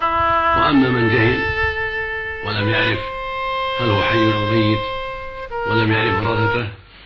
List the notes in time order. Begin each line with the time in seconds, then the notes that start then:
0.00 E4
0.72 A4
2.58 B4
2.92 C5
5.50 A#4
5.89 A4
6.22 A#4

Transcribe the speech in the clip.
وأما من جهل ولم يعرف هل هو حي أو ميت ولم يعرف ورثته